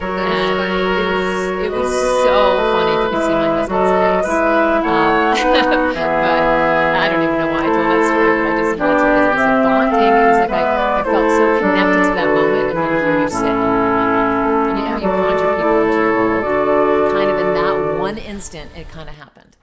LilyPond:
<<
  \new Staff \with { instrumentName = "flute" } { \time 4/4 \tempo 4 = 106 cis''2. dis''4~ | dis''4. e''4 dis''4 e''8~ | e''8 fis''2 e''4.~ | e''4. c''2 d''8~ |
d''8 e''4 f''4 e''8 d''8 c''8~ | c''8 d''4 b'2 a'8~ | a'2~ a'8 d''4. | cis''4 d''2. | }
  \new Staff \with { instrumentName = "oboe" } { \time 4/4 ais'2. b'4~ | b'2~ b'8 a'4 b'8~ | b'8 cis''4 b'8 fis'8 gis'4.~ | gis'4. a'2 g'8~ |
g'4. a'4 b'4 a'8~ | a'2~ a'8 gis'4 e'8~ | e'2~ e'8 a'4.~ | a'1 | }
  \new Staff \with { instrumentName = "clarinet" } { \time 4/4 fis'1~ | fis'4. e'4 fis'4 e'8~ | e'4. dis'4 b4.~ | b8 e'2. d'8~ |
d'8 c'2 b4 e'8~ | e'8 d'4 fis'4 e'8 d'8 cis'8~ | cis'2~ cis'8 fis'4 e'8~ | e'4 fis'2. | }
  \new Staff \with { instrumentName = "bassoon" } { \time 4/4 fis2. b,8 b8~ | b8 a4 gis4 fis4 gis8~ | gis8 a4 b4 e4.~ | e4. a2 b8~ |
b8 c'4 a4 gis4 a8~ | a8 fis4 d4 e4 a,8~ | a,4. a8 gis8 fis8 gis8 a8~ | a8 a,8 d2. | }
>>